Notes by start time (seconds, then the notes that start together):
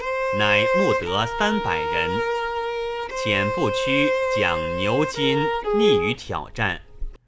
0.00 C5
1.05 A#4
3.10 C5
5.14 A#4
5.63 G#4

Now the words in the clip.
乃募得三百人。遣不屈将牛金逆于挑战，